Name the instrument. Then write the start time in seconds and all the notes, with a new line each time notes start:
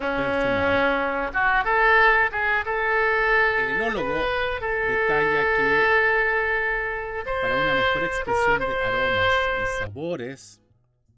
oboe
0.00 C#4
1.33 F#4
1.64 A4
2.31 G#4
2.65 A4
3.96 B4
4.61 A4
7.26 C5
8.26 A#4
8.59 C5